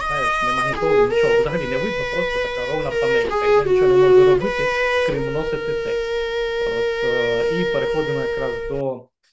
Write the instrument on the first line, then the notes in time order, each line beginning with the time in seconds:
viola
0.00 D#5
0.75 G#4
1.10 A#4
1.47 B4
2.91 A#4
3.30 G#4
3.65 F#4
4.40 B4
5.15 A#4